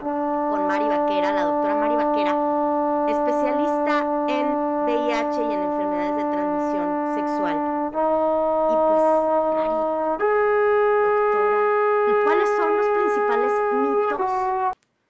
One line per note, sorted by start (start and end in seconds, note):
0.00 7.92 D4
7.92 10.19 D#4
10.19 14.15 G#4
14.17 14.73 F#4